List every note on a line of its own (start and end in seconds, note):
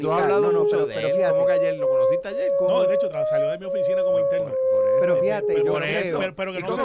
0.00 0.90 G#4
0.90 1.77 C#5
1.77 2.22 C5
2.28 3.11 C#5
3.11 3.56 D#5
3.61 4.48 C#5
4.48 5.38 C5
5.38 5.82 G#4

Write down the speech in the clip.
tú has hablado no, no, mucho pero, de pero él. ¿Cómo que ayer lo conociste ayer? ¿Cómo? No, de hecho, salió de mi oficina como No, interno. por- por eso. Pero fíjate, Pero yo por creo, eso, pero- pero que no creo-